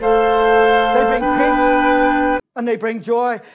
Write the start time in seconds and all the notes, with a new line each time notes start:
0.00 A3 A4 C5 F5
1.18 B3 D4 B4 G5